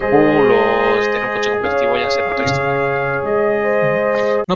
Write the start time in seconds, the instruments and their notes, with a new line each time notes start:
0.00 tuba G#3, trombone G#4, horn C5, trumpet D#5
1.62 tuba C#4, horn C#5, trumpet F5
2.45 tuba C#3
3.22 tuba G#3, trumpet D#5
3.63 horn C5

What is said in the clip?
Bull o tener un coche competitivo ya será otra historia. No,